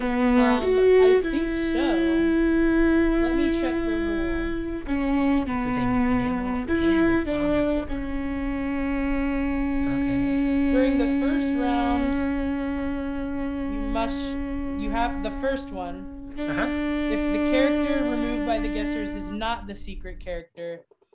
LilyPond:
\new Staff \with { instrumentName = "viola" } { \time 4/4 \tempo 4 = 99 b4 fis'4 e'2~ | e'1 | cis'4 b2 e'4 | d'4 cis'2.~ |
cis'1~ | cis'1~ | cis'2. d'4~ | d'1 | }